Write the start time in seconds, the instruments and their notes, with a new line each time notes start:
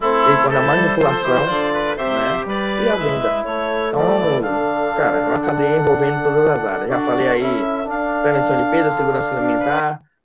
0.00 bassoon A3, trombone C4, oboe E4, clarinet A4
0.48 trombone E4, oboe A4, clarinet C5
0.74 bassoon G3
0.99 bassoon F3, trombone A4, oboe C5
1.22 bassoon E3, trombone G4
1.46 bassoon D3, trombone F4, clarinet D5
1.73 oboe B4
1.97 bassoon C3, trombone G4, oboe C5, clarinet E5
2.45 bassoon G3, oboe B4, clarinet D5
2.95 bassoon G#3, trombone E4, clarinet E5
3.44 bassoon A3, oboe A4, clarinet C#5
3.92 bassoon F3, trombone A3, clarinet D5
4.19 bassoon E3
4.41 bassoon D3, trombone D4, clarinet F5
5.41 clarinet F#5
6.88 bassoon D4, trombone F#4, clarinet D5
7.37 bassoon C#4, trombone E4, clarinet E5
7.85 trombone D4, bassoon D4, clarinet F5
8.85 bassoon D3
9.36 bassoon D4
9.59 oboe B4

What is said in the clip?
e quando a manipulação, né, e a venda. Então, cara, é uma cadeia envolvendo todas as áreas. Já falei aí, prevenção de perda, segurança alimentar,